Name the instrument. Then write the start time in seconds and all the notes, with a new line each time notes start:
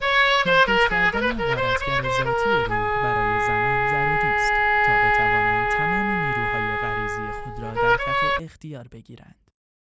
oboe
0.00 C#5
0.45 C5
0.67 A#4
0.90 G#4
1.12 A#4
1.20 B4
1.38 A#4
1.56 C5
1.80 C#5
2.03 C5
2.24 A#4
2.69 G#4
7.75 A#4
7.98 C#5